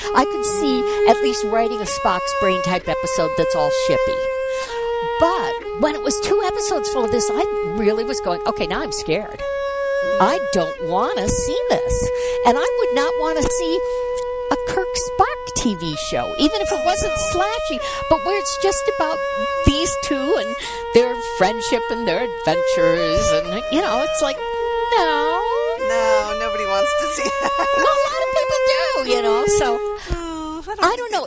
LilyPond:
\new Staff \with { instrumentName = "violin" } { \time 4/4 \tempo 4 = 64 gis'2 cis''4 c''4~ | c''4 ais'4 gis'2~ | gis'2 cis''4. b'8~ | b'1~ |
b'4 dis''2 cis''4~ | cis''2 ais'2 | c''8 d''8 dis''4 ais'4. c''8 | d''4 cis''4 c''4 gis'4 | }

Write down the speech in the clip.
I could see Mm-hmm. at least writing a Spock's brain type episode that's all shippy. But when it was two episodes full of this, I really was going, okay, now I'm scared. I don't want to see this. And I would not want to see a Kirk Spock TV show, even if it oh, wasn't slashy, but where it's just about these two and their friendship and their adventures. And, you know, it's like, no. No, nobody wants to see that. Well, a lot of people do, you know, so. Oh, I don't, I don't know.